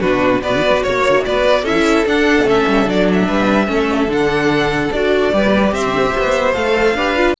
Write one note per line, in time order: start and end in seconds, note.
0.00 0.41 B2
0.00 0.42 D4
0.00 0.41 F#4
0.00 0.41 B4
0.41 0.82 B3
0.41 1.65 F#4
0.41 0.83 B4
0.41 0.82 D5
0.82 1.25 A#3
0.82 1.23 C#5
0.82 1.24 C#5
1.25 1.63 B3
1.25 1.62 B4
1.25 1.65 D5
1.62 2.04 C#4
1.62 2.06 E4
1.62 3.26 A4
1.62 2.06 E5
2.06 2.44 D4
2.06 2.46 D4
2.06 2.48 F#5
2.44 2.65 A3
2.44 2.85 C#4
2.44 2.88 E5
2.67 2.87 G3
2.85 3.28 F#3
2.85 3.66 D4
2.85 3.09 D5
3.12 4.12 E5
3.26 3.68 G3
3.26 3.67 B4
3.66 4.07 A3
3.66 4.07 C#4
3.66 5.33 A4
4.07 4.89 D3
4.07 4.91 D4
4.07 4.92 F#5
4.92 5.32 D4
4.92 5.32 F#4
4.92 5.73 D5
5.32 5.71 G3
5.32 6.53 G4
5.32 5.73 B4
5.71 6.12 C4
5.71 6.96 C5
5.71 6.53 E5
6.18 6.55 B3
6.53 6.94 A3
6.53 6.94 A4
6.53 7.34 F5
6.94 7.34 D4
6.94 7.16 G4
6.94 7.34 B4
7.16 7.34 F4